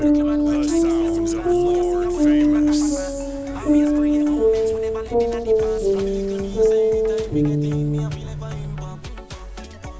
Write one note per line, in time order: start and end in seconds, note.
0.00 0.69 D4
0.69 1.42 E4
1.44 2.16 F4
2.16 2.87 D4
2.87 3.61 C#4
3.65 4.36 D4
4.36 5.10 A3
5.11 5.45 A#3
5.45 5.81 A3
5.81 6.54 G3
6.55 7.28 A3
7.31 8.04 D3